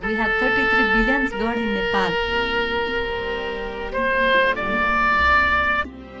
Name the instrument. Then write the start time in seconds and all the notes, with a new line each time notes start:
oboe
0.02 A4
1.30 A#4
3.92 C5
4.55 D5